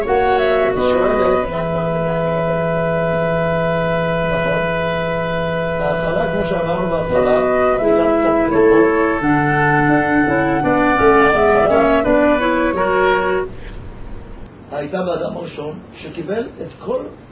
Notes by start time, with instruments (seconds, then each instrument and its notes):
0.00 clarinet F#4, oboe C#5, flute F#5
0.06 tuba A#3
0.37 flute E5
0.75 tuba B3, oboe B4, flute D#5
1.44 tuba E3, clarinet G#4, flute E5
7.09 tuba B3, clarinet F#4, flute D#5
7.77 tuba G#3, clarinet E4, flute E5
8.50 tuba A3, oboe A4, flute C#5
9.21 tuba D3, clarinet D4, flute F#5
9.88 tuba D4
10.27 tuba C#4, clarinet E4
10.61 tuba B3, clarinet D4, oboe D5
10.94 tuba A3, clarinet C#4
11.31 tuba G#3, clarinet B3, flute E5
11.69 tuba A#3, clarinet C#4, oboe C#5
12.03 tuba B3, clarinet D4, oboe B4, flute D5
12.39 clarinet E4, flute C#5
12.72 tuba F#3, clarinet F#4, oboe A#4